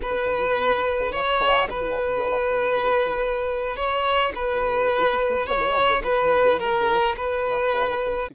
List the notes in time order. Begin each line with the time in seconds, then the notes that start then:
0.02 B4
1.11 C#5
1.70 B4
3.76 C#5
4.35 B4
5.46 C#5
6.03 B4
6.59 A#4
7.16 B4